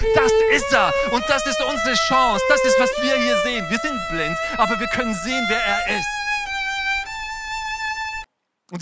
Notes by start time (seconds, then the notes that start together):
0.02 A4
0.59 C#5
1.17 D#5
1.75 E5
2.33 C5
2.92 D5
3.53 E5
5.29 F5
5.87 G#5
6.46 G5
7.05 A5